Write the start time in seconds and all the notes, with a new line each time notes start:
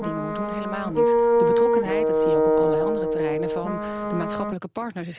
0.00 G#3
0.95 A#3
1.84 D#3
3.63 G#3